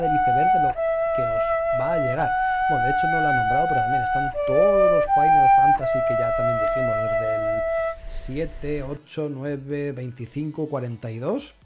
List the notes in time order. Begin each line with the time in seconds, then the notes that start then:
0.00 F#5
0.74 E5
2.15 F#5
4.33 D5
5.06 G5
5.80 E5